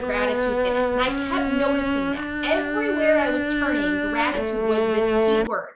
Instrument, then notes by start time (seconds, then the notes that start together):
cello
0.00 B3
1.07 C#4
2.16 D4
4.35 A3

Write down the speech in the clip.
gratitude in it. And I kept noticing that. Everywhere I was turning, gratitude was this key word.